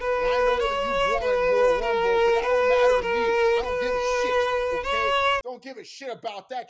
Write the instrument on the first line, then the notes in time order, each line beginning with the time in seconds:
violin
0.00 B4
0.60 C#5
1.21 B4
1.81 A#4
2.42 B4
3.02 A#4
3.64 B4
4.83 C#5